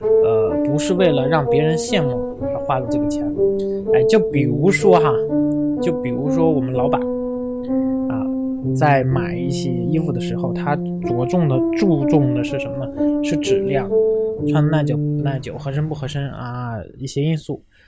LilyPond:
\new Staff \with { instrumentName = "tuba" } { \time 4/4 \tempo 4 = 125 a4 d'4 b4 ais4 | b4 cis'4 d'4 g4 | a4 d4 a4 d'4 | b4 c'4 b2 |
c'2 c4 f4~ | f2. f'4 | e'4 d'4 cis'4 d'4 | g4 a4 d2 | }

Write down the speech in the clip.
呃，不是为了让别人羡慕而花的这个钱。哎，就比如说哈。就比如说我们老板，啊，在买一些衣服的时候，他着重的注重的是什么呢？是质量，穿耐久不耐久，合身不合身啊，一些因素，